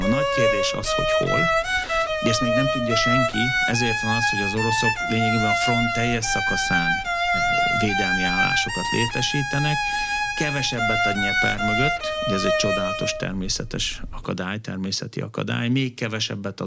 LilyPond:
\new Staff \with { instrumentName = "violin" } { \time 4/4 \tempo 4 = 145 cis''2 dis''4 e''4 | fis''8 e''8 dis''2 e''4 | fis''4 gis''2 a''4 | f''2. g''4~ |
g''4 f''2 g''4~ | g''4 ais''4 gis''2~ | gis''2 f''4 fis''4 | f''4 dis''2. | }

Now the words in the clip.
A nagy kérdés az, hogy hol, de ezt még nem tudja senki, ezért van az, hogy az oroszok lényegében a front teljes szakaszán eh, védelmi állásokat létesítenek, kevesebbet a Nyeper mögött, ugye ez egy csodálatos természetes akadály, természeti akadály, még kevesebbet a